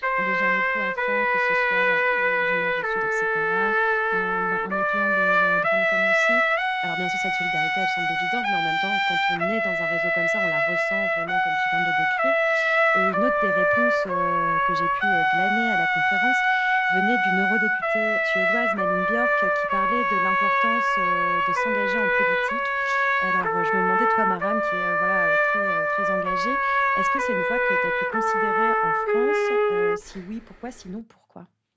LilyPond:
\new Staff \with { instrumentName = "trumpet" } { \time 4/4 \tempo 4 = 64 c''4 b'2 a'4~ | a'4 d''4 e''4 fis''4~ | fis''4 g''4 e''2 | fis''4 e''4 d''4 cis''4 |
fis''2. e''4 | d''4 cis''2 b'4 | cis''4 a'4 d''2 | cis''4 b'4 a'4 gis'4 | }